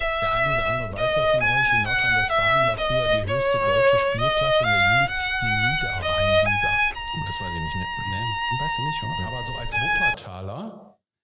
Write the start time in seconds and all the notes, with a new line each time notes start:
0.00 E5
0.97 D#5
1.40 G#5
1.85 F#5
2.29 E5
2.77 D#5
3.27 C#5
4.18 D#5
4.64 F5
5.07 F#5
6.02 D#5
6.45 G#5
6.94 A#5
9.71 G#5